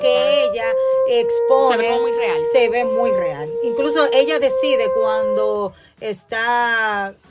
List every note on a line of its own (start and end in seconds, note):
0.00 0.56 D5
0.59 1.12 C5
1.12 2.78 A#4
2.78 3.34 C5
3.37 4.46 A#4
4.46 5.56 C5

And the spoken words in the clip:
que ella expone. Se ve como muy real. Se ve muy real. Incluso ella decide cuando está